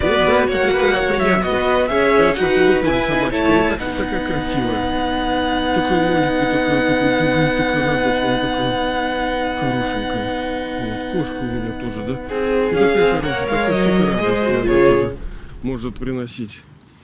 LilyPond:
<<
  \new Staff \with { instrumentName = "violin" } { \time 4/4 \tempo 4 = 127 d''4 fis''4. e''8 dis''4 | e''4 fis''4 gis''4 a''4 | fis''1~ | fis''1~ |
fis''1~ | fis''1~ | fis''2. f''4 | fis''8 f''8 dis''2 cis''4 | }
  \new Staff \with { instrumentName = "violin" } { \time 4/4 b'4 cis''8 b'8 cis''4 fis'4 | cis''4 b'2 cis''4 | b'1~ | b'1~ |
b'1~ | b'1~ | b'2 gis'2 | cis''2 c''4 gis'4 | }
  \new Staff \with { instrumentName = "viola" } { \time 4/4 fis'2.~ fis'16 b'8. | gis'4 fis'4 e'8 dis'8 e'4 | dis'1~ | dis'1~ |
dis'1~ | dis'1~ | dis'2. gis'4 | ais'2 gis'8 fis'8 f'4 | }
  \new Staff \with { instrumentName = "cello" } { \time 4/4 b4 ais4. fis8 b4 | cis'4 dis'4 e'4 a4 | b1~ | b1~ |
b1~ | b1~ | b2 c'4 cis'8 c'8 | ais8 gis8 fis4 gis4 cis4 | }
>>